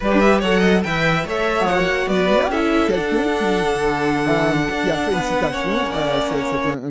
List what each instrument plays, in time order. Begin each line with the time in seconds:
0.00 cello G3, viola G4, violin B4 D5
0.11 violin D4
0.20 violin E5
0.39 cello F#3, viola A4, violin C#5 F#5
0.59 violin D#5
0.83 cello E3, viola B4, violin E5 G5
1.24 cello A3, viola A4, violin C#5 E5
1.66 cello A#3, viola F#4, violin F#5
2.06 cello B3, violin B4 D5
2.47 cello C#4, viola E4, violin A4 E5
2.90 cello D4, viola D4, violin F#5
3.74 cello D3
4.70 cello D4
5.11 cello B3, violin B4
5.51 cello A#3, viola C#4, violin C#5
5.91 violin D5
6.37 violin C#5